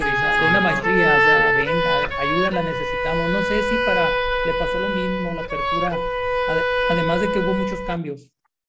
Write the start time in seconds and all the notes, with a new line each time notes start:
0.00 G#4
0.83 A4
1.65 B4
2.10 C#5
2.52 B4
5.48 C#5
5.91 B4